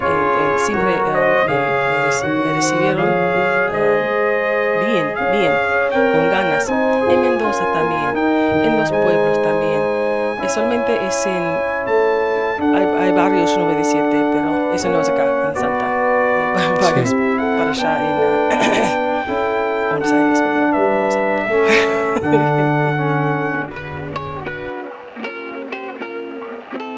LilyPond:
<<
  \new Staff \with { instrumentName = "trumpet" } { \time 4/4 \tempo 4 = 81 cis''4. dis''8 f''4 fis''4 | f''4 dis''2 f''4 | g''4 gis''2 g''4 | gis''1 |
a''4 fis''2.~ | fis''4 d''2 e''8 fis''8 | g''2. fis''4 | e''2 fis''2 | }
  \new Staff \with { instrumentName = "horn" } { \time 4/4 gis'4 ais'8 c''8 cis''4. c''8 | cis''4 c''2 cis''4~ | cis''4 c''4 ais'2 | c''2 cis''2~ |
cis''4 a'2~ a'8 b'8 | cis''4 b'2 g'8 a'8 | b'2 a'2 | b'4 a'2. | }
  \new Staff \with { instrumentName = "trombone" } { \time 4/4 f'4 fis'4 gis'4 fis'4 | gis'1 | ais'4 dis'8 gis'8 f'4 dis'4~ | dis'2 e'2~ |
e'4 d'2. | cis'4 fis'2 e'4 | d'2 e'4 d'4~ | d'4 cis'4 d'4 cis'4 | }
  \new Staff \with { instrumentName = "tuba" } { \time 4/4 cis'4 fis4 cis4 dis4 | f8 fis8 gis2 cis'4 | c'8 ais8 c'8 f'8 cis'8 ais8 dis'8 dis8 | gis2 cis'2 |
a4 d'2. | ais4 b2 c'4 | b8 a8 b4 cis'4 d'4 | g4 a4 d2 | }
>>